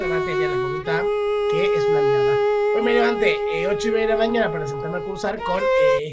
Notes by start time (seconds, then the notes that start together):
0.00 F#4
0.84 G#4
5.38 A#4
5.58 C5